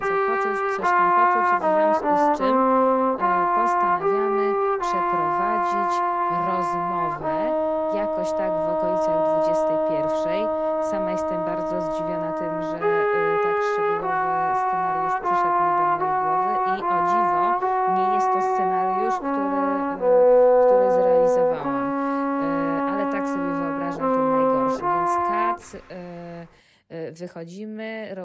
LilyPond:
\new Staff \with { instrumentName = "trombone" } { \time 4/4 \tempo 4 = 75 g'4 f'4 dis'8 d'8 c'4 | f'4 g'4 f'2~ | f'4 dis'2.~ | dis'1 |
gis'4. fis'4. f'4 | fis'4 f'4 fis'2 | cis'4 b2 cis'4~ | cis'2 c'4 f'4 | }